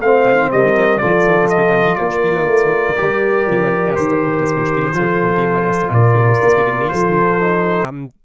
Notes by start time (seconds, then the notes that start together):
0.00 A3 C4 C5 F5
0.51 G3 A#4 D#5
0.98 F3 F4 A4 D5
1.49 D#5
1.95 A#3 A#4 D5
2.47 A3
2.95 G3 G4
3.46 F3
3.95 D#3 C5
4.92 F3 F4 A4
5.90 A#2 A#4 D5
6.41 A#3
6.89 F3 A4 C5
7.40 D#4